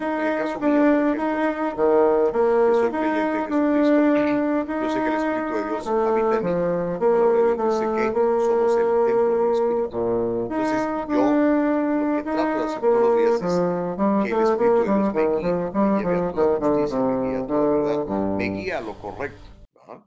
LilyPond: \new Staff \with { instrumentName = "bassoon" } { \time 4/4 \tempo 4 = 103 dis'4 d'4 dis'4 dis4 | ais4 dis'4 d'2 | dis'2 a4 f4 | ais4 a4 ais2~ |
ais4 ais,4 dis'4 d'4~ | d'4 dis'4 ais4 f4 | g8 a8 ais8 g8 dis8 f8 g8 f8 | dis8 d8 c4 d4 g,4 | }